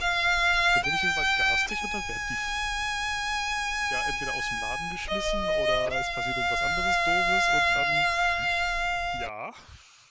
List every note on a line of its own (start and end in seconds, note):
0.00 0.83 F5
0.83 1.67 G5
1.69 5.07 G#5
5.07 5.90 D#5
5.90 9.28 F5